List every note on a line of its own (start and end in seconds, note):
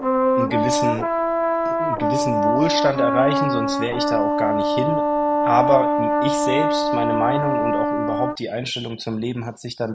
0.00 0.49 C4
0.49 0.98 D4
1.00 1.98 E4
1.98 2.92 D4
2.92 3.91 C#4
3.93 8.36 D4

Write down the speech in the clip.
einen gewissen, einen gewissen Wohlstand erreichen, sonst wäre ich da auch gar nicht hin, aber ich selbst, meine Meinung und auch überhaupt die Einstellung zum Leben hat sich dann